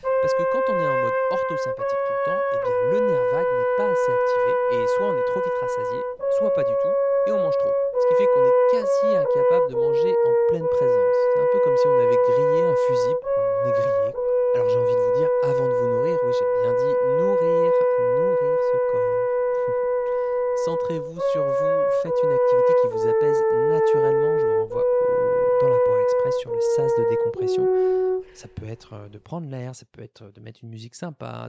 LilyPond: \new Staff \with { instrumentName = "horn" } { \time 4/4 \tempo 4 = 68 c''2 cis''4 b'4~ | b'2. cis''4~ | cis''4 b'4 cis''8 b'8 ais'4 | b'2. cis''4 |
b'1~ | b'1 | cis''4 b'4 a'2 | b'2 ais'4 fis'4 | }